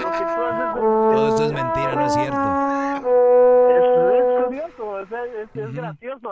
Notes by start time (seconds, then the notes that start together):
0.00 E4
0.77 A3
1.54 E4
1.94 D4
2.27 C#4
3.01 B3